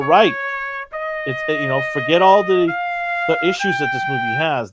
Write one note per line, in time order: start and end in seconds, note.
0.00 0.88 C#5
0.92 2.67 D#5
2.67 3.56 F5
3.58 4.45 G5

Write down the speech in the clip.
right, it's uh, you know, forget all the the issues that this movie has.